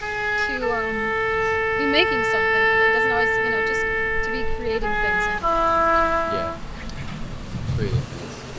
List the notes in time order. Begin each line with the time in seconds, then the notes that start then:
0.00 G#4
0.61 A4
4.81 G#4
5.41 E4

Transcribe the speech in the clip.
to um, be making something and it doesn't always you know just to be creating things and um, Yeah. things,